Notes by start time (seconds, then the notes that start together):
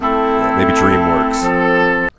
0.00 A3 C4 E4 A4
1.40 F3 A4